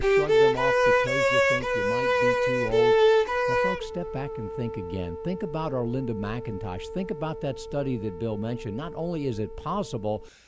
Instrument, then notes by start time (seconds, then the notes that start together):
violin
0.01 G4
0.27 A4
0.56 B4
1.06 C#5
1.61 B4
2.71 A4
3.27 B4
3.79 A4